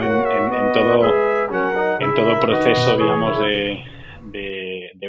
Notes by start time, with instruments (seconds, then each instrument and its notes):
0.00 tuba A#3, trombone F#4, horn C#5, trumpet F#5
0.24 trumpet E5
0.48 tuba B3, horn B4, trumpet D#5
1.01 tuba G#3, trombone G#4, trumpet E5
1.49 tuba F#3, trombone C#4, horn A#4, trumpet F#5
1.75 trombone D#4
1.98 tuba C#3, trombone E4, horn G#4, trumpet E5
2.24 horn A#4
2.47 tuba D#3, trombone F#4, horn B4, trumpet D#5
2.75 tuba B2
2.98 tuba E3, trombone G#4, trumpet C#5
3.23 tuba C#3, trombone E4, horn A#4
3.34 horn G#4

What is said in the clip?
en, todo, en todo proceso, digamos, de, de,